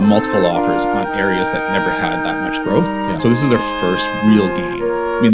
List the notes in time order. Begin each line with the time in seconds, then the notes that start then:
0.00 C4 D#4 A4 C5
0.51 D4 F4 A#4 F5
1.04 D#4 G5
2.63 G3 A#5
3.17 G#3 C5 G#5
4.24 F3 F4
4.78 A#3 A#4 C#5